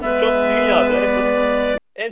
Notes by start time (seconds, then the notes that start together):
0.00 G#3 B3 B4 E5
0.92 D5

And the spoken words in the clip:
çok dünyada Apple en